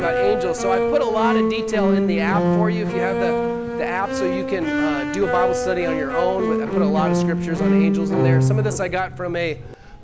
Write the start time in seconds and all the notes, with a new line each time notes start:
0.00 B3
0.58 A#3
1.16 A3
1.72 G3
2.32 F3
2.89 A#3
4.03 C4
4.63 D4
5.22 B3
5.80 C4
6.09 B3
6.38 A3
6.69 G3
6.97 F3
7.56 G3
8.14 C3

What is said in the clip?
about angels. So I put a lot of detail in the app for you if you have the, the app so you can uh, do a Bible study on your own. I put a lot of scriptures on angels in there. Some of this I got from a